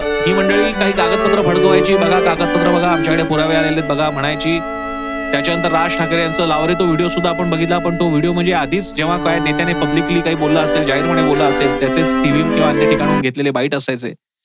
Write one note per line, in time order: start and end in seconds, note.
0.00 0.23 D4
0.00 0.46 A4
0.00 0.93 D5
0.00 0.48 F#5
0.26 0.48 C#4
0.46 0.72 B3
0.46 0.69 D4
0.46 0.72 G5
0.72 0.96 G3
0.72 0.96 B4
0.72 0.95 F#5
0.94 1.41 A3
0.94 1.17 A4
0.94 1.37 C#5
0.94 1.42 E5
1.17 1.41 G4
1.37 1.88 D3
1.37 1.88 F#4
1.37 1.85 A4
1.37 2.35 D5
1.88 2.12 G3
1.88 2.35 G4
1.88 2.13 B4
2.13 2.36 A3
2.13 2.37 C5
2.35 2.83 B3
2.35 2.83 D4
2.35 2.85 D5
2.35 3.30 G5
2.84 3.32 C#4
2.84 3.30 E4
2.84 10.36 A4
3.30 3.77 D4
3.30 3.80 D4
3.30 3.77 F#5
3.78 8.97 A3
3.78 8.99 C#4
3.78 8.97 E5
8.97 10.38 D3
8.97 10.85 D4
8.97 10.39 F#5
10.36 10.85 B3
10.36 12.25 G4
10.36 10.87 D5
10.85 11.32 C4
10.85 11.33 C4
10.85 11.32 E5
11.32 11.82 B3
11.32 11.79 D4
11.32 11.79 F5
11.83 12.28 C4
11.83 12.49 E5
12.28 12.73 G#3
12.28 12.75 B3
12.28 13.21 E4
12.49 12.73 D5
12.73 12.96 A3
12.73 12.98 A3
12.73 12.99 C5
12.99 13.21 G3
12.99 13.21 B3
12.99 13.21 B4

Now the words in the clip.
ही मंडळी काही कागदपत्र फडकवायची बघा कागदपत्र बघा आमच्याकडे पुरावे आलेले आहेत बघा म्हणायची. त्याच्यानंतर राज ठाकरे यांचं लावरे तो व्हिडिओ सुद्धा आपण बघितला पण तो व्हिडिओ म्हणजे आधीच जेव्हा काय नेत्याने पब्लिकली काही बोलला असेल जाहीरपणे बोलला असेल त्याचेच टीव्ही किंवा अन्य ठिकाणाहून घेतलेले बाईट असायचे.